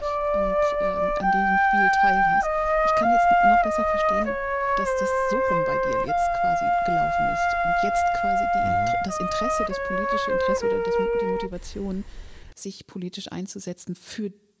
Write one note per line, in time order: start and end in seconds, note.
0.00 1.21 D5
1.21 2.42 G5
2.42 3.02 D#5
3.02 3.63 F5
3.63 4.23 D#5
4.25 4.85 C#5
4.85 6.06 C5
6.07 9.07 F5
9.07 9.68 D#5
9.69 10.29 C#5
10.29 10.59 C5
10.60 11.51 A#4